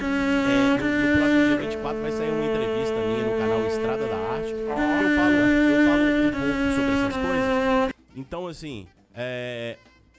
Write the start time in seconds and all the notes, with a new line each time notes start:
0.00 C#4
0.80 D4
1.60 A3
4.76 D4
6.33 C#4
7.11 C4